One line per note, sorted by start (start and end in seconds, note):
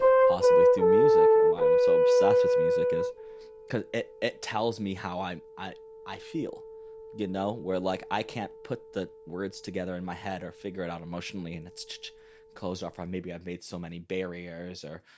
0.00 0.39 C5
0.39 0.78 B4
0.78 1.57 A4
1.58 3.16 B4
3.16 13.22 A4